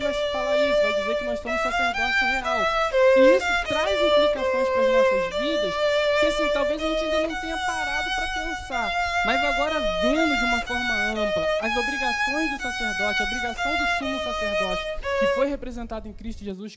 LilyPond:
\new Staff \with { instrumentName = "violin" } { \time 4/4 \tempo 4 = 124 d''2. e''8 f''8 | g''4 e''4 c''4 f''8 dis''8 | d''4 c''2 d''4~ | d''2 dis''4 fis''4~ |
fis''2 f''2 | dis''4 f''4 fis''4 dis''4 | gis''2 fis''2 | f''4 dis''2 cis''4 | }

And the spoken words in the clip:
vai falar isso, vai dizer que nós somos sacerdócio real. E isso traz implicações para as nossas vidas que, assim, talvez a gente ainda não tenha parado para pensar. Mas agora, vendo de uma forma ampla as obrigações do sacerdote, a obrigação do sumo sacerdote, que foi representado em Cristo Jesus,